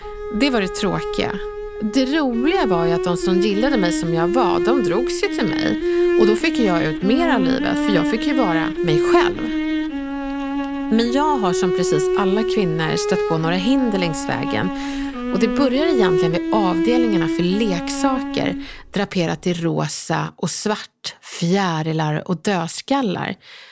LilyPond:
\new Staff \with { instrumentName = "viola" } { \time 4/4 \tempo 4 = 103 gis'1 | fis'4. f'8 dis'4 f'4~ | f'4 dis'4 f'4 dis'4 | c'4 d'4 dis'4 f'4 |
dis'4 cis'2 fis'4~ | fis'2 gis'4 cis'4~ | cis'2 b4 fis'4 | e'2 cis'2 | }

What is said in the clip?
Det var det tråkiga. Det roliga var ju att de som gillade mig som jag var, de drogs ju till mig. Och då fick jag ut mer av livet, för jag fick ju vara mig själv. Men jag har som precis alla kvinnor stött på några hinder längs vägen. Och det börjar egentligen vid avdelningarna för leksaker draperat i rosa och svart, fjärilar och dödskallar.